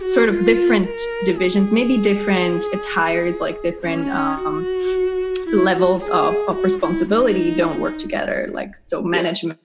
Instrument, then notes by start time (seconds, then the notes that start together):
viola
0.00 F#4
0.28 F4
0.83 A#4
1.35 G#4
3.84 C#4
4.37 F#4
5.46 E4
5.71 F#4
6.00 G#4
6.52 F#4
6.81 E4
7.10 D#4